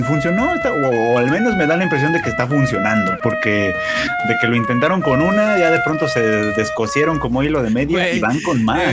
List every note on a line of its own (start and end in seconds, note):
0.00 0.91 E5
0.91 1.36 G#5
1.37 1.80 F#5
1.80 2.23 G#5
2.23 2.45 E5
2.50 2.72 D#5
2.72 3.17 E5
3.20 4.06 D#5
4.06 4.52 F5
4.54 4.99 C#5
5.00 5.45 D#5
5.46 5.91 F5
5.91 6.82 D#5
6.83 7.29 C#5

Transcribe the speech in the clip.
funcionó, o, al menos me da la impresión de que está funcionando, porque de que lo intentaron con una, ya de pronto se descosieron como hilo de media y van con más.